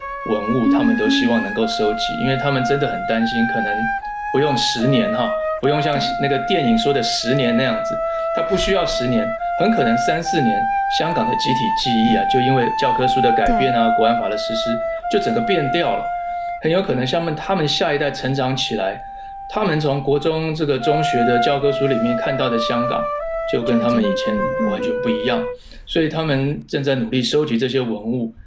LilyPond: \new Staff \with { instrumentName = "flute" } { \time 4/4 \tempo 4 = 75 cis''4 gis''4 f''2 | g''4 gis''4 dis''4 f''4~ | f''4 e''2~ e''8. f''16~ | f''8. g''4 a''4 g''4 a''16~ |
a''16 g''8 f''4 e''4 f''4~ f''16~ | f''8. g''2.~ g''16~ | g''2 f''4 e''4 | d''4 e''8 d''8 c''4 b'4 | }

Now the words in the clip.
文物，他们都希望能够收集，因为他们真的很担心，可能不用十年哈，不用像那个电影说的十年那样子，它不需要十年，很可能三四年，香港的集体记忆啊，就因为教科书的改变啊，国安法的实施，就整个变掉了，很有可能像他们他们下一代成长起来，他们从国中这个中学的教科书里面看到的香港，就跟他们以前完全不一样，所以他们正在努力收集这些文物。